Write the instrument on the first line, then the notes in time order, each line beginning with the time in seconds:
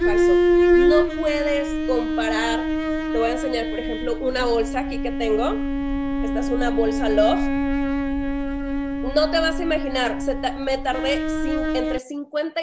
viola
0.00 F4
1.08 D#4
4.38 C#4
10.91 D#4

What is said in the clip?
falso. No puedes comparar, te voy a enseñar, por ejemplo, una bolsa aquí que tengo. Esta es una bolsa Love. No te vas a imaginar, me tardé entre 50